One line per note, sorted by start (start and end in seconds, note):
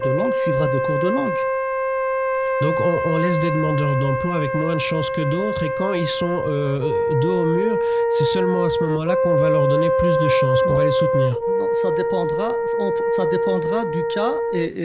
0.00 6.79 C5
6.79 9.05 A#4
9.05 11.32 C5
11.32 14.72 A#4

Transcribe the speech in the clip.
de langue, suivra des cours de langue. Donc, on, on laisse des demandeurs d'emploi avec moins de chance que d'autres et quand ils sont euh, dos au mur, c'est seulement à ce moment-là qu'on va leur donner plus de chance, qu'on va les soutenir. Non, ça dépendra, on- ça dépendra du cas et,